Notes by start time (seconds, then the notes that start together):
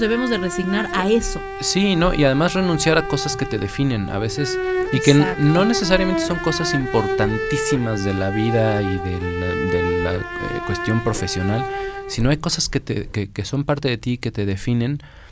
0.00 F4
0.99 G4
4.37 F#4
4.85 A4
5.33 G4
5.81 E4
6.31 F4
6.79 G4
7.28 A4
7.77 G4
9.21 A4
10.17 F4
11.17 G4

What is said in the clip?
debemos de resignar a eso. Sí, ¿no? Y además renunciar a cosas que te definen. A veces y que no necesariamente son cosas importantísimas de la vida y de la, eh, cuestión profesional, sino hay cosas que, te, que, son parte de ti, que te definen.